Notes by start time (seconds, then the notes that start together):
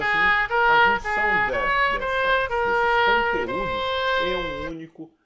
0.00 G#4
0.49 A#4
1.03 G#4
1.52 C#5
2.00 C5
2.49 A#4
3.47 C5